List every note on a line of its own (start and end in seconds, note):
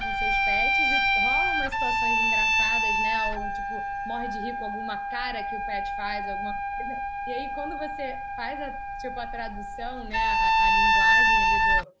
0.00 1.69 G5
1.71 3.35 A5
3.35 10.11 G5
10.13 11.82 A5